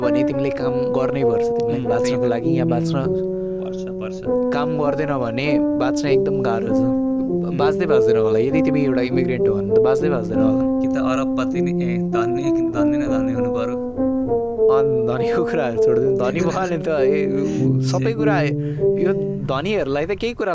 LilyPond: \new Staff \with { instrumentName = "tuba" } { \time 4/4 \tempo 4 = 99 d'8 cis'8 b4 ais4 b4 | e4 fis2 b4 | cis'4 d'4 g4 c'4 | f8 g8 a4 c'4 f8 g8 |
a8 f8 c'2 f4 | f'8 e'8 d'8 c'8 b4 c'8 ais8 | a4 ais4 a8 g8 fis4 | g4 c4 d4 g4 | }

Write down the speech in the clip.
भने तिमीले काम गर्नै पर्छ। तिमीलाई बाँच्नको लागि यहाँ बाँच्न पर्छ पर्छ। काम गर्दैन भने बाँच्न एकदम गाह्रो छ। बाँच्दै बाँच्दैन होला। यदि तिमी एउटा इमिग्रेन्ट हो भने त बाँच्दै बाँच्दैन होला। कि त अरबपति नै ए धनी धनी न धनी हुनु पऱ्यो अनि धनीको कुराहरू छोडिदिनु धनी भएन त ए सबै कुरा यो धनीहरूलाई त केही कुरा